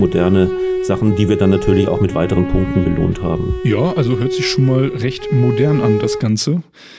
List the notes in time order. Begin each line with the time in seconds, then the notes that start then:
0.00 F#4
1.05 G#4
2.07 C#4
3.12 F#4
5.18 G#4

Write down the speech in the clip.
moderne Sachen, die wir dann natürlich auch mit weiteren Punkten belohnt haben. Ja, also hört sich schon mal recht modern an, das Ganze.